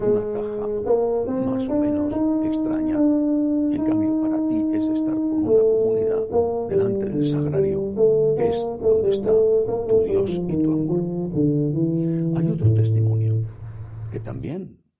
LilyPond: \new Staff \with { instrumentName = "tuba" } { \time 4/4 \tempo 4 = 143 gis2 ais4 c'4 | d'4 dis'2 d'4~ | d'4 dis'2.~ | dis'4 a2 ais4 |
g4 d4 g4 a4 | ais4 a8 g8 a4 ais8 a8 | g8 f8 dis4 f4 d4 | e2 a,2 | }